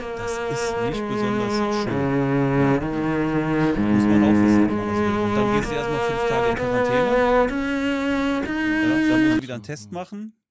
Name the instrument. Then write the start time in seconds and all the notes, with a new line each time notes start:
cello
0.00 A#3
0.92 G#3
1.90 C#3
2.81 D#3
3.76 G#2
4.69 G#3
5.63 A#3
6.57 B3
7.49 C#4
8.45 D#4